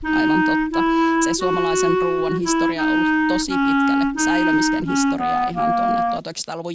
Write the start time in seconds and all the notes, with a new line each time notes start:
0.03 D#4
0.70 E4
1.37 F#4
2.43 E4
2.75 D#4
3.47 C#4
4.14 D#4
4.83 C#4
5.16 B3
5.54 A#3